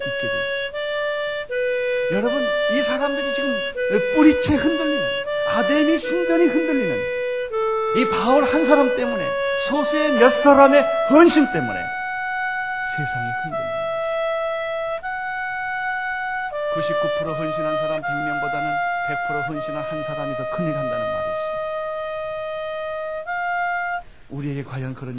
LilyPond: \new Staff \with { instrumentName = "clarinet" } { \time 4/4 \tempo 4 = 80 cis''4 d''4 b'4 d''4 | cis''4 b'4 cis''4 d''4 | b'2 a'4 b'4 | cis''4 d''4 e''4 fis''4~ |
fis''2 e''2 | fis''2 d''4 dis''4 | f''2 dis''2~ | dis''2. f''4 | }